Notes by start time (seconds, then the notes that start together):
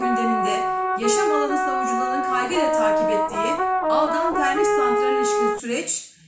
0.00 F#4
1.02 G#4
1.49 F#4
2.54 D#4
3.33 E4
3.57 F#4
3.82 D#4
4.06 E4
4.33 F#4
4.55 G#4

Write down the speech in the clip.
gündeminde yaşam alanı savucularının kaygıyla takip ettiği Avdan Termik Santral ilişkin süreç